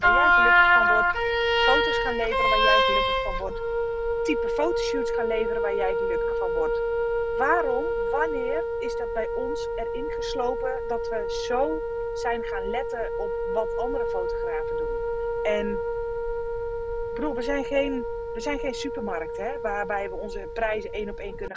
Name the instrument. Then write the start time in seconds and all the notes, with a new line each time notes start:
oboe
0.02 F4
1.13 A#4
2.30 C5
3.41 A#4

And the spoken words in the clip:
waar jij gelukkig van wordt. Foto's gaan leveren waar jij gelukkig van wordt. Type fotoshoots gaan leveren waar jij gelukkig van wordt. Waarom, wanneer is dat bij ons erin geslopen dat we zo zijn gaan letten op wat andere fotografen doen? En bedoel, we zijn geen, we zijn geen supermarkt hè, waarbij we onze prijzen één op één kunnen